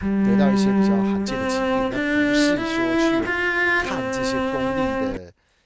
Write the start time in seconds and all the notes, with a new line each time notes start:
0.01 G3
1.27 C4
1.94 D4
2.57 E4
3.26 F4
3.84 C4